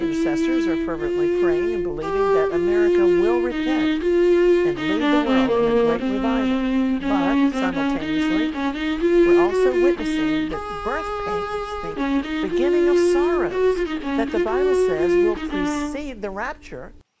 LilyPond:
\new Staff \with { instrumentName = "viola" } { \time 4/4 \tempo 4 = 120 e'2 f'2 | g'4 f'2 dis'4 | f'4. dis'8 d'8 c'8 ais4 | c'2 cis'4 c'8 cis'8 |
dis'4 cis'8 dis'8 f'4 fis'8 f'8 | dis'4 gis'2. | cis'8 dis'8 f'2 fis'8 f'16 dis'16 | cis'8 dis'16 f'16 fis'4 f'8. dis'16 d'4 | }